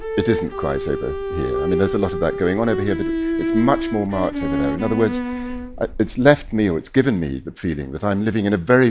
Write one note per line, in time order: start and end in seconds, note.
0.00 0.48 A4
0.50 2.63 G4
2.63 2.87 F#4
2.87 4.06 E4
4.11 4.33 D4
4.33 4.78 C#4
4.78 5.73 B3